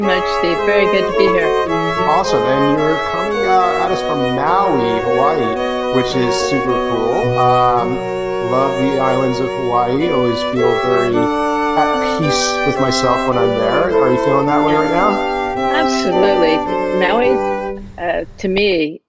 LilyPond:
<<
  \new Staff \with { instrumentName = "violin" } { \time 4/4 \tempo 4 = 108 e''4. dis''8 cis''8 dis''8 e''4 | dis''4 e''4 fis''8 e''8 dis''4 | cis''2 dis''4 cis''4 | dis''2 cis''2~ |
cis''2 d''4 e''4 | fis''2 g''4 e''4 | d''4 c''4 f''2 | e''4 d''4 c''4 b'4 | }
  \new Staff \with { instrumentName = "flute" } { \time 4/4 cis''4 c''4 cis''8 c''8 cis''4 | c''4 cis''2~ cis''8 b'8 | ais'4 cis''4. b'8 ais'8 cis''8~ | cis''8 b'16 ais'16 b'4 ais'2~ |
ais'2 b'4 cis''4 | d''2. c''4 | b'4 a'2 g'4~ | g'2 a'4 g'4 | }
  \new Staff \with { instrumentName = "saxophone" } { \time 4/4 gis'4.~ gis'16 fis'16 e'8 fis'8 gis'8 a'8 | gis'2 fis'2~ | fis'1~ | fis'1~ |
fis'2. g'4 | a'2 g'2~ | g'8 f'8 e'4 d'2 | c'4 d'2. | }
  \new Staff \with { instrumentName = "tuba" } { \time 4/4 cis'4 gis4 a4 e8 fis8 | gis4 cis'4 ais4 b4 | fis4 ais4 b4 fis8 ais8 | b4 b,4 fis2~ |
fis2 b4 a8 g8 | d'4. c'8 b4 c'4 | g4 a4 d'4 b4 | c'4 b4 fis4 g4 | }
>>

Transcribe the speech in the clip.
much, Steve. Very good to be here. Awesome. And you're coming uh, at us from Maui, Hawaii, which is super cool. Um, love the islands of Hawaii. Always feel very at peace with myself when I'm there. Are you feeling that way right now? Absolutely. Maui, uh, to me,